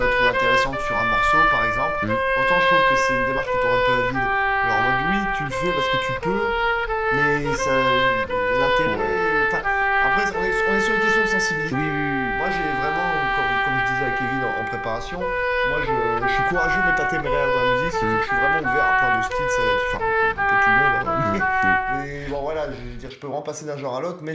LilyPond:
\new Staff \with { instrumentName = "oboe" } { \time 4/4 \tempo 4 = 87 b'8 c''8 d''2 c''4~ | c''4 b'4 g'2 | c''4 ais'4 a'8. ais'16 c''4 | b'4 a'4 g'4 a'4~ |
a'4 g'2.~ | g'2 b'4 a'8 g'8 | fis'4 b'4 a'8 g'8 fis'4 | b'4 a'8 g'4 e'8 fis'4 | }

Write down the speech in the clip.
la trouver intéressante sur un morceau, par exemple, Mm. autant je trouve que c'est une démarche qui tourne un peu à vide. Genre en mode, oui, tu le fais parce que tu peux, mais ça. L'intérêt. Enfin, après, on est, on est sur une question de sensibilité. Oui, oui, oui. Moi, j'ai vraiment, comme, comme je disais à Kevin en, en préparation, moi, je, je suis courageux mais pas téméraire dans la musique, ce qui Mm. fait que je suis vraiment ouvert à plein de styles, ça là enfin, comme un peu tout le monde, hein, mais, Mm, oui. mais bon, voilà, je veux dire, je peux vraiment passer d'un genre à l'autre, mais